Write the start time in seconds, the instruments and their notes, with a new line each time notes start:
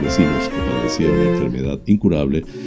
0.00 cello A3, viola C4, violin C5 F5
0.50 cello A#3, viola C#4, violin A#4 C#5
0.76 viola D#4
0.99 cello F3, viola F4, violin A4 C5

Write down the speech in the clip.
vecinos que padecía una enfermedad incurable